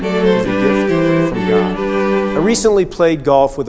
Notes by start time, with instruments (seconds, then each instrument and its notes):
0.00 cello F#3, viola A3, violin A4 D5
0.24 violin C5
0.44 cello G3, viola D4, violin G4 B4
0.87 cello E3, viola E4, violin C5
1.31 cello F#3, viola D4, violin A4
1.75 cello G3, violin G4 B4